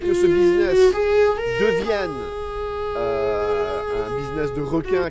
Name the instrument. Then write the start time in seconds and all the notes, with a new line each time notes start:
viola
0.01 F4
0.68 F#4
0.92 G#4
1.37 A#4
1.84 G#4
4.84 F#4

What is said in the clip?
que ce business devienne euh, un business de requin